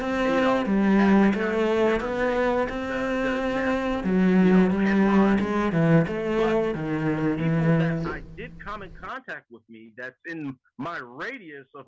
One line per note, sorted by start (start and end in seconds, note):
0.00 0.65 C4
0.65 1.33 G3
1.34 2.00 A3
2.00 2.67 B3
2.68 4.03 C4
4.04 4.70 F#3
4.70 5.38 G3
5.39 5.72 G#3
5.72 6.06 E3
6.07 6.74 A3
6.74 7.38 D#3
7.38 8.05 E3